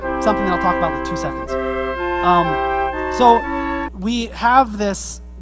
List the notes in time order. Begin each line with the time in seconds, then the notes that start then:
0.00 C3 E4 G4 C5
1.46 C4 G4 C5 E5
1.95 F4 A5
2.43 E4 G4 G5
2.91 D#4 F#4 A5
3.40 C#4 E4 C#5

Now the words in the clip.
something that I'll talk about like two seconds. Um, so we have this